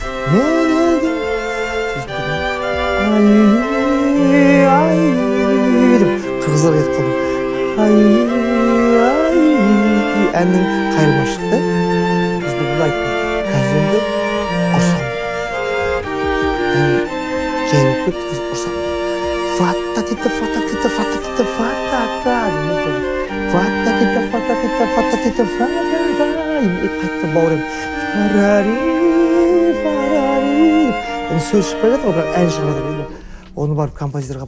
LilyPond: <<
  \new Staff \with { instrumentName = "violin" } { \time 4/4 \tempo 4 = 58 e''4 f''4 g''8 f''8 e''4 | d''2 c''4. d''8 | e''4 f''4 g''4 a''4 | f''4 ais''4. f''4 g''8~ |
g''8 a''4 ais''2 g''16 ais''16~ | ais''8 a''2 g''4 a''8~ | a''8 ais''4 g''2~ g''8~ | g''4 f''4. dis''4. | }
  \new Staff \with { instrumentName = "violin" } { \time 4/4 c''2 d''4. c''8~ | c''4 b'4 g'2 | c''2 ais'4 a'4 | d''2. c''8 ais'8~ |
ais'8 c''4 d''2 ais'8~ | ais'8 dis''4 d''8. c''16 ais'4 c''8~ | c''8 ais'2. c''8~ | c''2 ais'2 | }
  \new Staff \with { instrumentName = "viola" } { \time 4/4 g'4 a'4 g'4. a'16 ais'16 | a'4 g'8 f'8 e'4. f'8 | g'4 c'8 d'8 e'4 f'4~ | f'4 ais'2 gis'8 g'8 |
f'8 dis'4 f'2 g'8~ | g'4. fis'4 d'4 dis'8~ | dis'8 f'4 dis'2~ dis'8~ | dis'2 d'4 g'4 | }
  \new Staff \with { instrumentName = "cello" } { \time 4/4 c'4 a4 b4 c'4 | f4 g4 c2 | c'8 ais8 a4 g4 f4 | ais8 a8 g8 gis8 f8 ais4 dis'8 |
d'8 c'4 ais2 dis'8 | d'8 c'4 d'4 g4 c'8~ | c'8 d'4 dis'4. d'8 c'8 | ais8 gis4. ais4 dis4 | }
>>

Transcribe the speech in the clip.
Мен елдің. Сосын тұрдым да. Ай ай деп қырғыздар кетіп қалдым ай ай и әннің қайырма шықты. Сосын тұрдым да айттым қазір енді ұрсам болған дедім. Ән жай болып кетті қазір ұрсам болған. Фататита фататита фататита фатата деймін да мысалға фататита фататита фататита фатата деймін и қайтадан бауыраймын фарари фарари деп енді сөз шықпай жатыр ғой бірақ ән шығып жатыр көрдіңіз ба оны барып композиторға